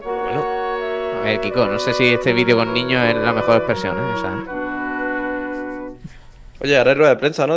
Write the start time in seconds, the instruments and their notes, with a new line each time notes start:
0.00 bassoon A#3, clarinet F#4, oboe C#5, flute F#5
0.78 flute E5
1.49 bassoon B3, oboe B4, flute D5
2.25 bassoon F#3, oboe A#4, flute C#5
2.63 bassoon E3
2.98 bassoon D3, oboe B4, flute D5
3.39 bassoon E3
3.70 bassoon F#3, oboe A#4, flute C#5
4.10 clarinet E4
4.45 bassoon B2, clarinet D4, oboe F#4, flute B4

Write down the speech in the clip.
Pero bueno. A ver, Kiko, no sé si este vídeo con niños es la mejor expresión, ¿eh? Esa, ¿eh? Oye, ahora rueda de prensa, ¿no?